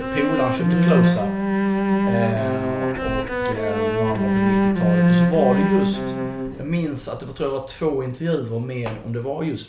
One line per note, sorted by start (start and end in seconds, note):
0.00 0.59 C4
0.59 1.17 F3
1.17 2.35 G3
2.35 2.95 C3
2.96 3.26 C4
3.28 3.55 B3
3.55 4.15 A3
4.16 4.74 G3
4.74 5.34 F3
5.34 5.92 G3
5.92 6.52 C3